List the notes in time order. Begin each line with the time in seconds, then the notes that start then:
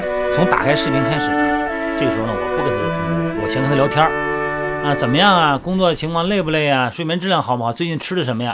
0.00 B3 F#4 B4 D5
0.55 C#4 E4 A4 E5
1.12 D4 F#5
1.67 C#4 E4 E5
2.22 B3 F#4 B4 D5
2.78 E3 E4
3.35 A3 A4 C#5
3.87 D3 F#4 D5